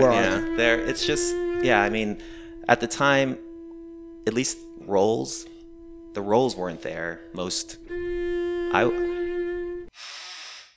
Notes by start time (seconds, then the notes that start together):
0.00 E4
1.00 F4
1.96 E4
7.88 F4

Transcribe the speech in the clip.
Where yeah, they? they're. It's just yeah. I mean, at the time, at least roles, the roles weren't there. Most, I.